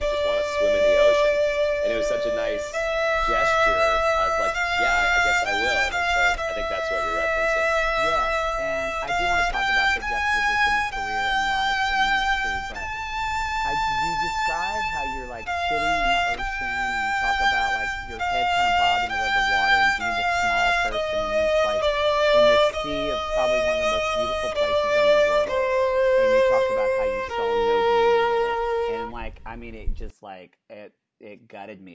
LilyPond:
\new Staff \with { instrumentName = "violin" } { \time 4/4 \tempo 4 = 66 d''2. e''4~ | e''4 f''4 g''8 f''8 e''4~ | e''2 f''8 g''8 gis''4 | g''2 a''2~ |
a''4 f''4 g''2 | f''4 g''4 f''4 dis''4 | d''4 dis''2 d''4 | c''2 ais'2 | }